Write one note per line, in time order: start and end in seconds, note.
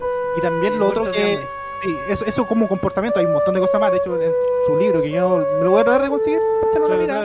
0.00 1.01 B4
1.01 3.04 C#5
3.06 3.55 D5
3.55 4.06 C#5
4.08 5.10 B4
5.10 6.09 C#5
6.09 7.10 A4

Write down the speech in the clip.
y también Y lo otro que... Sí, eso, eso como comportamiento, hay un montón de cosas más. De hecho, en su libro, que yo me lo voy a tratar de conseguir, échale una mirada.